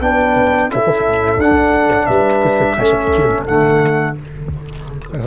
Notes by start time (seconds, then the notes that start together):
0.00 B3 D4 B4 G5
0.69 C#4 E4 A4 E5
1.37 D4 F#5
2.06 G3 B4 E5
2.77 A3 C#4 A4
3.46 D3 A3 F#5